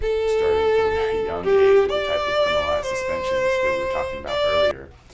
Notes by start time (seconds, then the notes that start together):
0.01 A4
1.43 G4
1.89 D5
2.82 C5
4.27 D5